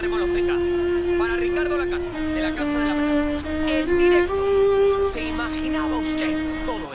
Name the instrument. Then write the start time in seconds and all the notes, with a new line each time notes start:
viola
0.00 F4
2.12 D#4
2.58 D4
3.44 D#4
3.86 F4
4.27 G4
5.14 D#4